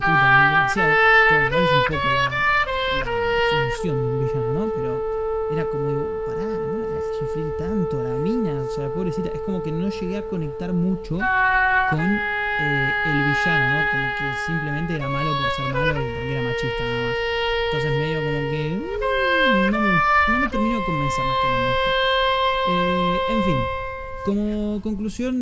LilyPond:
\new Staff \with { instrumentName = "oboe" } { \time 4/4 \tempo 4 = 79 g'4 a'4 b'8 cis''8 d''8 c''8 | ais'4 a'2.~ | a'1~ | a'2~ a'8. fis'4 gis'16~ |
gis'2.~ gis'8. cis''16~ | cis''8. b'16 ais'2.~ | ais'4 c''4 d''4 c''4~ | c''1 | }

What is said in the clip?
puta, demasiado. Que bueno, igual es un poco la, la función de un villano, ¿no? Pero era como digo, pará, no la hagas sufrir tanto a la mina, o sea, pobrecita. Es como que no llegué a conectar mucho con eh, el villano, ¿no? Como que simplemente era malo por ser malo y porque era machista nada más. Entonces medio como que uh, no, me, no me terminó de convencer, no que no me gustó. Eh, en fin, como conclusión